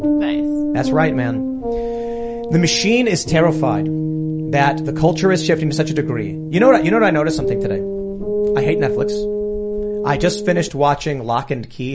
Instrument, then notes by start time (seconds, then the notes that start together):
tuba
0.00 D4
0.82 C4
1.61 A#3
3.26 D#3
6.55 D#4
7.37 G3
8.20 G#3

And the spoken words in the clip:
Nice. That's right, man. The machine is terrified that the culture is shifting to such a degree. You know what? You know what? I noticed something today. I hate Netflix. I just finished watching Locke and Key.